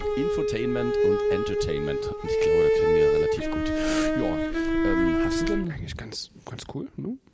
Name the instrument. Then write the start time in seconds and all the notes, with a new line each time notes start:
viola
0.00 G#4
2.25 A4
3.39 D#4
4.53 E4